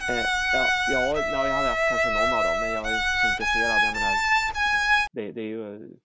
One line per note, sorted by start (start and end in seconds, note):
0.00 1.13 F#5
1.15 2.83 E5
2.83 3.39 F#5
3.40 3.94 G#5
3.94 4.51 A5
4.54 5.07 G#5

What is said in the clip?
Eh, ja, ja, jag har läst kanske någon av dem, men jag är inte så intresserad. Jag menar, det, det, är ju,